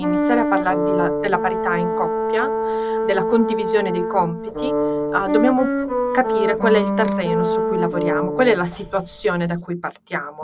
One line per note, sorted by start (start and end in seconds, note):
0.00 0.66 D4
0.66 1.31 D3
1.31 4.51 A3
4.53 5.21 D3
5.25 5.54 D4
5.54 5.87 C#4
5.87 6.20 B3
6.22 6.55 A3
6.59 7.23 G3
7.23 7.89 A3
7.89 8.57 D3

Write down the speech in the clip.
iniziare a parlare la, della parità in coppia, della condivisione dei compiti, uh, dobbiamo capire qual è il terreno su cui lavoriamo, qual è la situazione da cui partiamo,